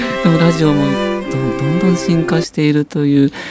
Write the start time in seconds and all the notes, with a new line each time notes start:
0.00 C4 G4 C5 E5
0.61 G3 B4 D5
0.94 F4
1.19 C3 E4 G4 C5
2.16 F4
2.30 D5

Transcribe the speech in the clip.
でもラジオもどんどん進化しているという。